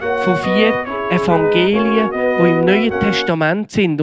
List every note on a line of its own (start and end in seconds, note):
0.00 0.44 A#3
0.00 0.86 F#4
0.00 0.44 C#5
0.00 0.42 F#5
0.42 0.86 B3
0.42 0.87 B4
0.42 0.85 D#5
0.85 1.29 C#4
0.85 1.29 E4
0.85 1.71 G#4
0.85 1.27 C#5
1.29 1.72 G#3
1.29 1.71 D#4
1.29 1.71 B4
1.71 2.13 A#3
1.71 2.13 C#4
1.71 3.29 F#4
1.71 2.11 C#5
2.11 2.88 B3
2.11 2.64 D#5
2.66 2.87 E5
2.89 3.29 A#3
2.89 3.29 C#4
2.89 3.29 F#5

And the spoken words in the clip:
von vier Evangelien, die im Neuen Testament sind.